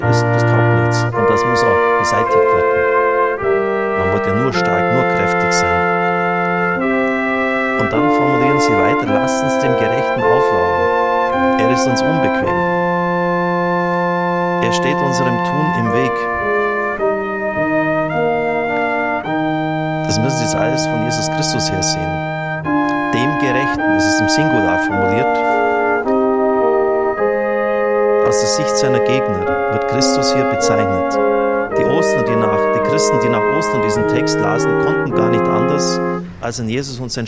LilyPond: <<
  \new Staff \with { instrumentName = "trumpet" } { \time 4/4 \tempo 4 = 53 ais'4 d''4 c''4 e''4 | f''2 e''4 f''4 | g''4 a''4 g''4 a''4~ | a''2 d''4 dis''4 |
f''4 g''2. | gis''4 g''4 f''4 dis''4~ | dis''2 f''2 | dis''8 cis''8 c''4 ais'4 gis'4 | }
  \new Staff \with { instrumentName = "horn" } { \time 4/4 f'4 ais'4 c''4 ais'4 | c''2. a'4 | c''1~ | c''2 ais'2~ |
ais'1~ | ais'2~ ais'8 gis'8 g'4 | c''2 cis''4. c''8 | ais'4. gis'4 g'8 f'4 | }
  \new Staff \with { instrumentName = "trombone" } { \time 4/4 d'4 f'2 g'4 | a'2 g'4 f'4 | e'4 f'4. e'8 f'4~ | f'2. dis'4~ |
dis'8 d'8 dis'2. | f'4 dis'4 d'4 dis'4 | gis'2. cis'4 | dis'2~ dis'8 cis'8 c'4 | }
  \new Staff \with { instrumentName = "tuba" } { \time 4/4 ais,4 ais4 a4 g4 | f2 c'4 d'4 | c'8 ais8 a8 ais8 c'4 f4~ | f2 ais8 gis8 g8 dis8 |
ais4 dis2. | d'4 dis'4 ais4 c'8 ais8 | gis2 cis'8 c'8 ais8 gis8 | g4 gis4 dis4 f4 | }
>>